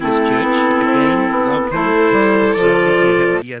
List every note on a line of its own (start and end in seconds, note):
0.00 0.42 A3
0.00 1.71 C4
0.00 1.71 E4
0.00 1.71 A4
0.42 0.85 B3
0.85 1.28 C4
1.30 1.73 B3
1.71 2.12 A3
1.71 2.57 E4
1.71 3.42 A4
1.71 2.53 C5
2.12 2.55 G3
2.53 3.41 F3
2.53 3.42 F4
2.53 3.39 D5